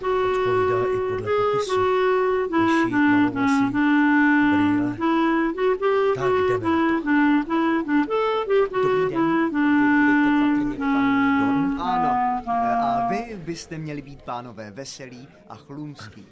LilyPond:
\new Staff \with { instrumentName = "clarinet" } { \time 4/4 \tempo 4 = 145 fis'2. gis'4 | fis'2 e'4 d'4 | cis'4 d'2. | e'4. fis'8 g'4 fis'4 |
e'4 d'4 e'4 d'8 a'8~ | a'8 g'8 fis'4 e'4 d'4~ | d'2 cis'2~ | cis'8 b4. ais2 | }